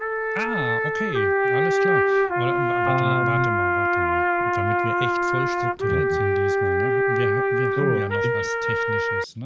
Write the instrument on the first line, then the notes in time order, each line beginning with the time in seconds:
trumpet
0.00 A4
1.14 G4
2.30 F4
5.80 G4
8.10 A#4